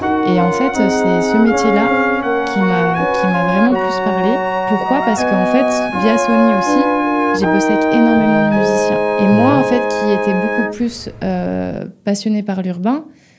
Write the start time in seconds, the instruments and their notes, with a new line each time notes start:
0.00 tuba D#4, trombone F#4, horn A#4, trumpet F#5
0.36 tuba C#4, trombone F4
0.73 tuba C4, trombone D#4, horn G#4
1.47 trombone C#4, tuba C#4, trumpet F5
1.88 tuba C4
2.20 tuba A#3, horn A#4, trumpet F#5
2.60 trombone F#4
2.94 tuba C#4, horn B4, trumpet G#5
3.32 trombone F4, horn C#5
3.70 tuba F#3, trombone F#4, trumpet A#5
4.84 horn D#5
5.01 horn F5
5.17 tuba B3, horn D#5, trumpet G#5
5.91 tuba C#4, trombone F4, horn C#5
6.64 tuba D4, horn B4
7.03 horn A#4
7.41 tuba D#4, trombone D#4, trumpet G5
8.16 tuba D#3
8.50 tuba G#3, horn C5, trumpet G#5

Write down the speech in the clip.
Et en fait, c'est ce métier-là qui m'a qui m'a vraiment plus parlé. Pourquoi? Parce qu'en fait, via Sony aussi, j'ai bossé avec énormément de musiciens. Et moi, Mhm. en fait, qui était beaucoup plus euh, passionnée par l'urbain,